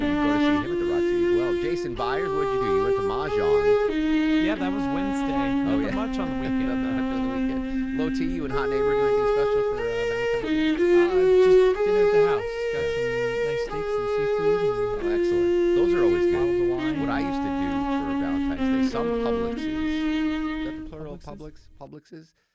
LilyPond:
\new Staff \with { instrumentName = "viola" } { \time 4/4 \tempo 4 = 92 d'4 f'2 g'4~ | g'4 gis'4 dis'4 cis'4~ | cis'4 c'2.~ | c'4 gis'2 ais'4 |
dis'8 f'8 fis'4 gis'4 ais'4~ | ais'4 gis'2 f'4~ | f'4.~ f'16 dis'16 cis'2~ | cis'8 c'8 ais4 dis'2 | }